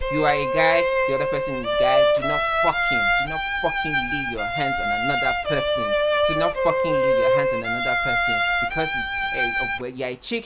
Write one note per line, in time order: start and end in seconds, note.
0.00 1.63 C5
1.63 2.18 D5
2.21 2.72 E5
2.72 3.26 F5
3.26 4.35 G5
4.37 5.44 F5
5.44 6.54 D5
6.54 7.63 C5
7.63 8.70 F5
8.70 9.79 G5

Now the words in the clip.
You are a guy. The other person is a guy. Do not fucking, do not fucking lay your hands on another person. Do not fucking lay your hands on another person because it, uh, well, you're a chick.